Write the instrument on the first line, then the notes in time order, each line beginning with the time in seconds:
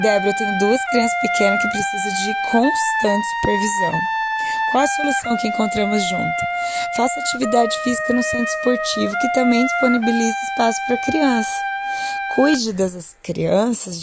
trumpet
0.00 G5
0.87 F5
1.73 G5
2.62 A5
3.05 A#5
3.90 A5
4.78 G5
5.23 F5
7.42 D#5
9.12 F5
10.01 G5